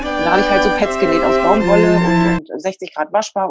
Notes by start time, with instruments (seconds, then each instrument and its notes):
0.00 cello B3, viola D4, violin D5 G5
0.82 cello C4, viola G4, violin C5 E5
1.60 cello F3, viola F4, violin A5
2.03 viola E4